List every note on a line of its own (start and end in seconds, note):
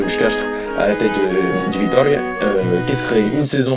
0.00 1.30 G#3
0.00 0.64 B3
0.00 0.87 D#4
0.00 0.62 G#4
0.65 0.85 C#4
0.65 0.86 A#4
0.85 1.28 D#4
0.85 1.30 G#4
0.85 1.28 B4
1.28 1.72 A#3
1.28 1.96 C#4
1.28 3.45 F#4
1.28 1.71 C#5
1.71 2.13 B3
1.71 2.14 D#5
1.96 2.35 B3
2.13 2.56 F#3
2.13 2.57 C#5
2.35 2.57 A#3
2.57 3.45 B2
2.57 3.45 D#4
2.57 3.43 B4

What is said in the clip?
Luch Castro à la tête du Vitoria. qu'est-ce que serait une saison